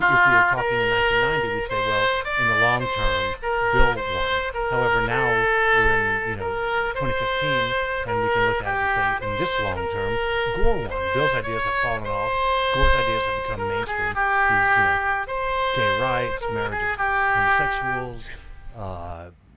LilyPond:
\new Staff \with { instrumentName = "oboe" } { \time 4/4 \tempo 4 = 106 f'4 ais'2 c''4 | d''4 c''4 ais'4 c''4 | ais'4 a'2~ a'16 ais'8.~ | ais'16 c''2 ais'4 g'8.~ |
g'16 c''4 ais'2 c''8.~ | c''16 cis''4 c''2~ c''8. | ais'8 gis'8 g'2 c''4~ | c''4 ais'8 gis'8 g'2 | }